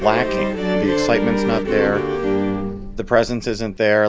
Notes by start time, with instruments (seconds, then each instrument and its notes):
0.00 cello A3, viola D#4, violin F#4 C5
0.26 cello G3, violin G4
0.52 cello F#3, violin A4 D5
0.58 viola D4
0.83 cello D3, violin C5
1.09 cello G3, violin A#4
1.40 violin G4
1.65 cello D3, viola C4, violin F#4 A4
1.93 viola A#3, violin G4
2.20 cello G2, violin D4